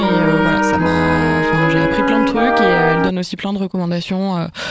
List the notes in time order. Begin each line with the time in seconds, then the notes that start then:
0.00 G3 D#4 A#4
0.78 G#3 G#4 B4
1.19 A#4
1.56 C#3 E4 B4
1.96 C#4
2.33 D#3 A#3 G4 A#4
2.73 B3
2.92 C#4